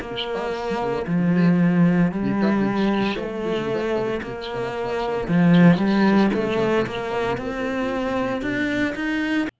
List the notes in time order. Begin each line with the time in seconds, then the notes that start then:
0.00 A#3
1.07 F3
2.11 G3
3.15 A3
4.22 A#3
5.28 F3
5.77 G3
6.33 A3
6.86 A#3
7.37 C4
8.41 D4
8.95 D#4